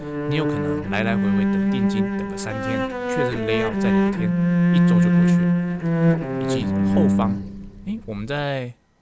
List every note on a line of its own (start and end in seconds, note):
0.00 0.82 D3
0.86 2.50 G3
2.50 2.90 C4
2.90 3.31 B3
3.35 3.71 A3
3.71 4.12 G3
4.16 5.80 F3
5.81 6.21 E3
6.21 6.60 C3
6.60 7.42 G2